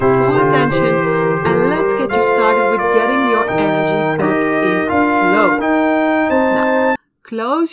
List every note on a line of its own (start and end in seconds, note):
0.00 0.34 C3
0.00 0.34 E4
0.00 0.68 G4
0.00 2.08 C5
0.36 0.70 D3
0.36 0.70 F4
0.69 1.40 E3
0.69 2.09 G4
0.69 1.04 C5
1.04 1.39 A#4
1.41 1.75 F3
1.41 1.75 A4
1.75 2.09 G3
1.75 2.10 A#4
2.08 2.78 A3
2.08 3.47 F4
2.08 2.79 C5
2.08 2.78 F5
2.78 3.48 A#3
2.78 6.27 A#4
2.78 3.48 D5
3.47 4.19 D#3
3.47 4.17 D#4
3.47 4.17 G5
4.19 4.89 D#4
4.19 4.87 G4
4.19 4.89 D#5
4.87 5.59 D4
4.87 5.57 F4
4.87 5.59 F5
5.59 6.28 D#4
5.59 6.96 D#4
5.59 6.30 G5
6.27 6.96 C4
6.27 6.96 C5
6.27 6.96 A5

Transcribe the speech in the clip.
full attention. And let's get you started with getting your energy back in flow. Now, close